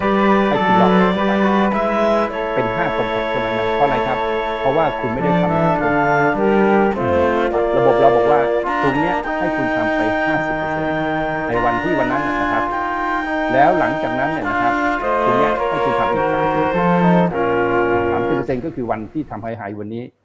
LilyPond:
<<
  \new Staff \with { instrumentName = "clarinet" } { \time 4/4 \tempo 4 = 104 d''2. e''4 | cis''1~ | cis''4 d''8 e''8 f''4 ais'4 | c''4 d''2 ais''4 |
g''1 | ais''4 gis''4 g''2~ | g''4 f''4 dis''4 cis''4 | c''2 ais'2 | }
  \new Staff \with { instrumentName = "flute" } { \time 4/4 b'4 a'8 b'16 c''16 b'2 | a'1~ | a'2. g'4 | f'2. ais'4~ |
ais'1~ | ais'1~ | ais'2 c''4 ais'4~ | ais'4 a'4 f'2 | }
  \new Staff \with { instrumentName = "trombone" } { \time 4/4 g'4 a'4 g'8 fis'8 e'4~ | e'1~ | e'4 d'2. | c'4 ais2 f'8 d'8 |
dis'1 | f'8 dis'8 f'2 dis'4~ | dis'4 f'2. | fis'4 f'8 dis'8 cis'2 | }
  \new Staff \with { instrumentName = "cello" } { \time 4/4 g4 fis4 g4 gis4 | a1~ | a4 f8 e8 d4 g4 | a4 ais2 d'8 ais8 |
dis'2 dis2 | d'2 dis'2~ | dis'4 d'4 a4 ais4 | dis4 f4 ais,2 | }
>>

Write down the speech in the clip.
ให้คุณลองกลับเข้าไปเป็นห้าคอนแทคเท่านั้นนะเพราะอะไรครับเพราะว่าคุณไม่ได้ทำมาจากต้นทางอืมครับระบบเราบอกว่าตรงเนี้ยให้คุณทำไป 50%ในวันที่วันนั้นน่ยนะครับ แล้วหลังจากนั้นเนี่ยนะครับ ตรงเนี้ยให้คุณทำไปอีก 30%นะครับ 30%ก็คือวันที่ทำไฮไฮวันนี้